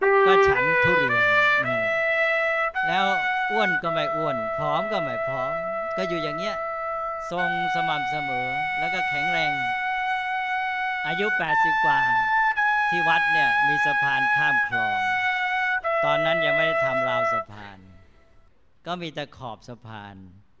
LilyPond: \new Staff \with { instrumentName = "trumpet" } { \time 4/4 \tempo 4 = 110 g'4 b'4 d''4 e''4~ | e''4 fis''2 e''4~ | e''1~ | e''4. fis''2~ fis''8~ |
fis''1~ | fis''4 a''2 gis''4~ | gis''2. fis''4~ | fis''4 e''2. | }